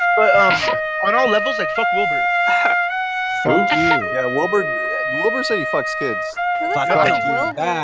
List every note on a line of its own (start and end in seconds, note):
0.00 0.58 F5
0.60 1.75 D#5
1.75 2.89 F5
2.89 3.47 F#5
3.49 4.01 F5
4.01 6.31 D#5
6.36 7.52 F5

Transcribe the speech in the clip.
But um, on all levels, like fuck Wilbur. Fuck you. Yeah, Wilbur. Wilbur said he fucks kids. Who the Fuck fuck you. is